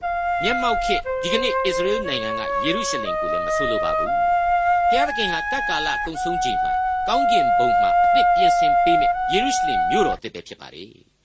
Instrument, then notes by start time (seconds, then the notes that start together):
flute
0.01 F5
1.04 C5
2.03 C#5
3.05 D#5
4.06 F5
5.05 G#5
6.13 F#5
7.10 F5
9.12 F#5